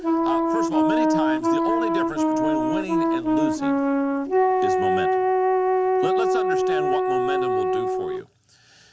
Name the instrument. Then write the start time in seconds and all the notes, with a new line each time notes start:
saxophone
0.00 E4
0.69 D#4
1.39 E4
2.12 D#4
2.84 E4
3.21 D#4
3.56 C#4
4.27 F#4